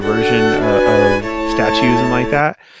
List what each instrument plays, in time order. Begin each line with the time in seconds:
0.00 cello D4, viola F#4, violin A4 F#5
0.61 violin B4 G#5
1.19 cello A3, viola E4, violin C#5 A5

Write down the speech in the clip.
version uh, of statues and like that,